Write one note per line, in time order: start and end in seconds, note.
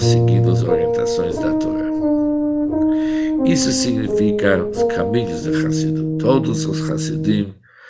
0.00 0.66 A#2
0.67 1.35 A#3
1.35 2.01 D#4
2.01 2.68 D4
2.71 3.38 D#4
3.38 4.05 C4
4.07 4.74 G#3
4.75 5.41 A#3
5.41 7.42 D#3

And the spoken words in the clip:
seguindo as orientações da Torá. Isso significa os caminhos de Hassidut. Todos os Hassidim